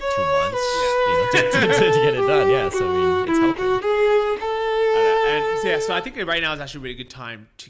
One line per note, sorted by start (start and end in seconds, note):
0.00 0.52 C#5
0.52 1.61 B4
1.61 2.16 A4
2.16 2.72 G4
2.73 3.27 F#4
3.27 3.55 E4
3.57 3.81 F#4
3.81 4.37 G#4
4.40 6.06 A4